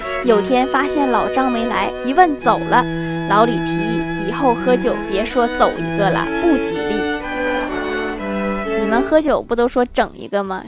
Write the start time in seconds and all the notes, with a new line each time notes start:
0.00 A#3 F#4 C#5 E5
0.24 F#3 A#4 D#5
0.49 B3 B4
2.40 E3 E4 G#5
4.57 F#3
4.82 G#3
5.04 A3
5.28 B3 D#4 F#5
5.75 E3 E4 G#5
6.23 C#4 A4
6.72 D4 F#5
7.19 B3 B4 G5
7.67 A3 F#4 F#5
8.18 G3 B4 E5
8.64 A3 C#4 A4
8.89 G4